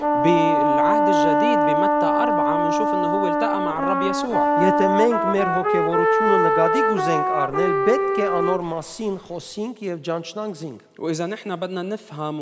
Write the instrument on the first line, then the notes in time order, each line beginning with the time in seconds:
trombone
0.00 D4
3.75 C#4
4.30 D4
5.09 E4
5.37 F#4
5.63 G#4
5.92 A4
6.96 F#4
7.53 G4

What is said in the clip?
بالعهد الجديد بمتى أربعة بنشوف انه هو التقى مع الرب يسوع Եթե մենք մեր հոգևորությունը նկատի գուզենք առնել, պետք է անոր մասին խոսենք եւ ջանչնանք զինք։ واذا نحن بدنا نفهم